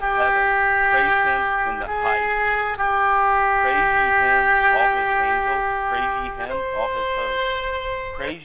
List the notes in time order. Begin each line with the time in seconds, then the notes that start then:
0.00 G4
1.86 G#4
2.77 G4
6.49 C5